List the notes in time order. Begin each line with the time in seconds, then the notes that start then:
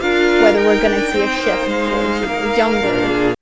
0.00 D4 F4 A#4 F5
0.55 D#4 G5
0.84 D4
1.12 C4 C5
1.40 A#3
1.66 G#3 F5
2.25 A#3 A#4
2.81 A#2 D4
3.08 G#4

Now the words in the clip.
whether we're going to see a shift towards, you know, younger,